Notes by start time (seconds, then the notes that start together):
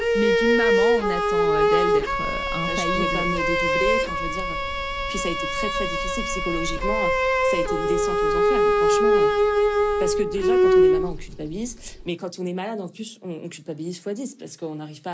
0.00 A#4
1.00 G#4
2.06 C#5
3.37 C5
4.07 C#5
6.81 C5
7.65 G#4
10.40 F#4